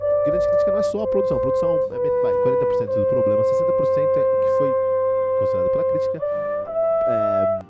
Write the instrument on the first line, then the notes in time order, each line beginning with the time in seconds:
horn
0.00 D5
0.97 C5
1.91 B4
2.86 C5
6.19 D5
6.67 E5